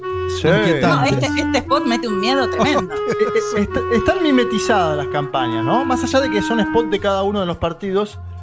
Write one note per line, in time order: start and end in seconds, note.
0.00 0.41 F#4
0.41 0.79 E4
0.79 1.20 C#4
1.21 1.63 D4
1.65 2.05 E4
2.05 2.87 F#4
2.87 3.67 G#4
3.67 5.31 F#4
5.35 6.15 E4
6.15 6.97 D#4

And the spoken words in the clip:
Sí. No, este, este spot mete un miedo tremendo. Eh, eh, est- están mimetizadas las campañas, ¿no? Más allá de que son spots de cada uno de los partidos.